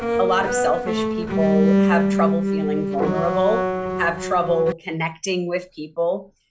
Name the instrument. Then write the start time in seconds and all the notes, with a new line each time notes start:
double bass
0.00 A#3
0.45 B3
0.86 A3
1.29 G3
3.05 F#3